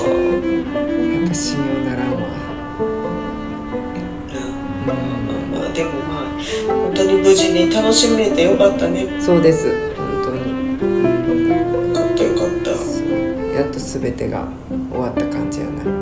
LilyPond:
\new Staff \with { instrumentName = "viola" } { \time 4/4 \tempo 4 = 139 f'4 e'8 d'8 e'4 d'4~ | d'8 cis'8 d'2.~ | d'2 cis'2~ | cis'4 d'2 a4 |
d'4 e'4 d'4 c'4~ | c'4 d'4 a'4 g'4 | c'4 f'4 e'4 f'4~ | f'2 e'4 a'4 | }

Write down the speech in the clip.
ぱ信用本当に無事に楽しめてよかったね。そうです。本当に、うん、よかったよかった。やっと全てが終わった感じやな。